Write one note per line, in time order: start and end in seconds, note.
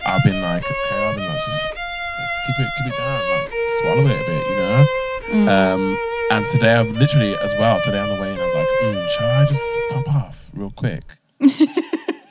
0.00 0.29 F5
0.30 0.58 D#5
0.61 1.16 C#5
1.16 1.74 D#5
1.75 2.89 F5
2.89 3.47 C#5
3.51 4.05 A#4
4.05 5.20 C5
5.21 6.94 A#4
6.94 8.35 D5
8.35 8.93 C5
8.93 9.50 D5
9.52 10.10 A#4